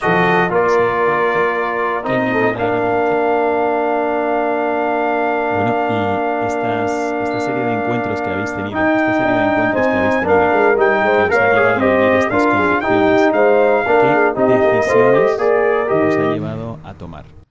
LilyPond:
<<
  \new Staff \with { instrumentName = "trumpet" } { \time 4/4 \tempo 4 = 117 dis''4 d''2. | dis''4 f''2.~ | f''1~ | f''1~ |
f''4 g''2 gis''4 | f''4 g''4 f''4 dis''4 | f''4 g''4 f''2 | dis''2 d''4 dis''4 | }
  \new Staff \with { instrumentName = "horn" } { \time 4/4 a'4 ais'2.~ | ais'8 a'8 ais'2.~ | ais'1~ | ais'1~ |
ais'2. c''4 | ais'4. c''8 cis''4 c''4 | ais'8 gis'8 g'4 c''4 ais'8 gis'8 | g'4 c''4 ais'2 | }
  \new Staff \with { instrumentName = "trombone" } { \time 4/4 fis'4 f'2. | dis'4 d'2.~ | d'1~ | d'1~ |
d'4 dis'2. | d'4 dis'4 ais'8 gis'8 g'4 | f'4 dis'2 d'4 | dis'4 f'8 g'8 gis'4 g'4 | }
  \new Staff \with { instrumentName = "tuba" } { \time 4/4 f4 ais2. | c'4 ais2.~ | ais1~ | ais1~ |
ais4 dis'4 d'4 c'4 | ais8 gis8 g8 gis8 ais4 c'4 | d'4 dis'4 gis4 ais4 | c'8 ais8 a4 ais4 dis4 | }
>>